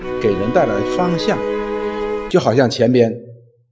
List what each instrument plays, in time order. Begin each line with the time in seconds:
0.00 cello B2, viola D#4, violin F#4 B4
1.14 cello G#3, violin G#4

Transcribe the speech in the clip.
给人带来方向。就好像前边